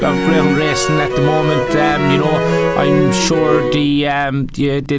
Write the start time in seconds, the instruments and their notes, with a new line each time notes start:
0.00 cello F#3, viola C#4, violin A#4 F#5
0.55 cello A#3, viola F#4, violin C#5
1.09 cello B3, violin B4 D#5
1.38 cello A#3
1.66 cello G#3, viola E4, violin E5
1.93 cello F#3, viola F#4, violin A#4
2.18 cello E3, viola G#4, violin B4 D#5
2.48 violin C#5
2.76 cello F#3, viola F#4
3.04 violin A#4
3.20 viola E4
3.29 cello B2, viola D#4, violin F#4 B4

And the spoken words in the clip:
of greyhound racing at the moment, um, you know, I'm sure the um, the, the,